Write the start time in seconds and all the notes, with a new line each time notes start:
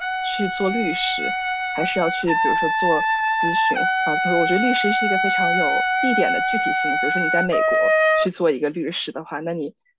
0.00 F#5
2.26 A5
3.75 F#5
7.51 D#5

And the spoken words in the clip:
去做律师，还是要去比如说做咨询啊？怎么说？我觉得律师是一个非常有地点的具体性。比如说你在美国去做一个律师的话，那你